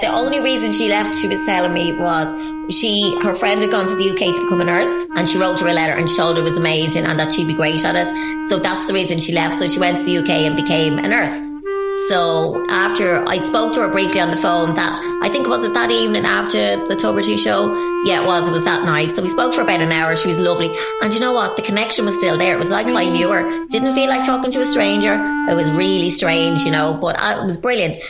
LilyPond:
\new Staff \with { instrumentName = "clarinet" } { \time 4/4 \tempo 4 = 71 dis'2.~ dis'8 f'8 | fis'4 f'4 dis'4 f'4 | dis'2. d'4~ | d'4.~ d'16 g'4 f'4 dis'16~ |
dis'4.~ dis'16 f'2 e'16~ | e'8. f'2 e'4 a'16~ | a'2 f'4 e'4 | c'4 d'2 cis'4 | }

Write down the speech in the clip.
The only reason she left, she was telling me was she, her friend had gone to the UK to become a nurse and she wrote her a letter and told her it was amazing and that she'd be great at it. So that's the reason she left. So she went to the UK and became a nurse. So after I spoke to her briefly on the phone that I think was it that evening after the Tubridy show? Yeah, it was. It was that night. So we spoke for about an hour. She was lovely. And you know what? The connection was still there. It was like really? I knew her. Didn't feel like talking to a stranger. It was really strange, you know, but uh, it was brilliant.